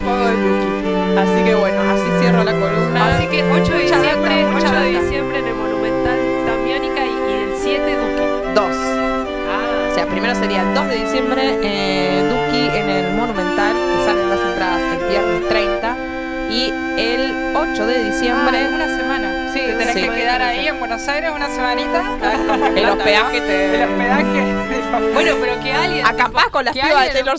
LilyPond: <<
  \new Staff \with { instrumentName = "violin" } { \time 4/4 \tempo 4 = 73 b'4 d''2 e''8 f''8 | d''2 c''2~ | c''4~ c''16 d''4 e''4 d''8.~ | d''16 e''2 f''4.~ f''16~ |
f''16 a''4 g''4 f''8 g''4~ g''16~ | g''1~ | g''1 | fis''4 e''2 fis''4 | }
  \new Staff \with { instrumentName = "violin" } { \time 4/4 g'4 a'4 b'4 c''4~ | c''4 b'4 g'2~ | g'1~ | g'16 b'4 a'2~ a'8.~ |
a'16 d''4. c''4 d''8 c''8.~ | c''1~ | c''2 b'4 a'4~ | a'4 b'4 a'2 | }
  \new Staff \with { instrumentName = "viola" } { \time 4/4 d'2 g'2 | a'8 f'8 d'8 e'16 f'8 e'4.~ e'16~ | e'4~ e'16 d'4 c'4 d'8.~ | d'4~ d'16 cis'4 d'4.~ d'16~ |
d'16 f'4. e'8 f'4 e'8.~ | e'1~ | e'2 d'4 e'4 | d'2 cis'4 a4 | }
  \new Staff \with { instrumentName = "cello" } { \time 4/4 g4 fis4 g8 f8 e4 | f8 d8 g4 c2~ | c16 c'4 b4 c'4 b8.~ | b16 g4 a4 d4.~ d16~ |
d16 d'8 c'8 ais8 c'8 a8 ais8 c'8.~ | c'1~ | c'2 b4 c'4 | d'4 g4 a4 d4 | }
>>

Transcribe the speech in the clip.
pago del Duki. Así que bueno, así cierro la columna. Así que 8 de Mucha diciembre, data, mucha 8 de data. diciembre en el Monumental Tamiónica y, y el 7 Duki. dos. Ah. O sea, primero sería el 2 de diciembre, eh, Duki en el Monumental, que salen las entradas el viernes 30. Y el 8 de diciembre, Ay, una semana. Sí, te tenés que quedar ahí en Buenos Aires una semanita. A ver con qué el plata, hospedaje ¿no? te... El hospedaje. digo, Bueno, pero que alguien. Acampás tipo, con las pibas de Taylor